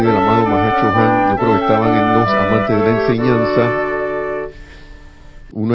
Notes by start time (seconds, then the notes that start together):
0.00 C#4 A4 E5 A5
0.44 D4 D5 F#5
0.71 C#4
0.92 B3 D4 G5
1.36 C#4 A4 E5 A5
1.60 G5
1.81 D4 D5 F#5
2.24 G3 B4 E5
2.69 A3 A4 C#5
2.93 G4
3.15 D3 F#4 A4 D5